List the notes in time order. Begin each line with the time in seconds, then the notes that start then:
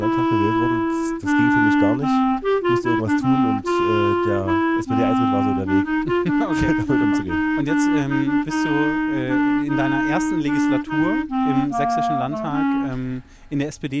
0.00 E4
1.23 D4
1.99 C4
2.42 G4
2.61 F4
2.82 E4
3.04 D4
3.20 C4
3.63 F4
4.43 E4
4.85 C4
5.64 D4
5.83 D#4
6.06 F4
6.25 D4
6.45 D#4
6.84 D4
7.25 D#4
7.64 D4
8.06 D#4
8.23 D4
8.47 D#4
9.25 D4
9.65 D#4
10.43 D4
10.86 D#4
11.27 C4
11.69 A#3
12.29 A3
12.48 C#4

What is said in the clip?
Landtag gewählt wurden. Das, das ging für mich gar nicht ich musste irgendwas tun und äh, der SPD-Eintritt war so der Weg, okay. damit umzugehen. Und jetzt ähm, bist du äh, in deiner ersten Legislatur im Sächsischen Landtag ähm, in der SPD,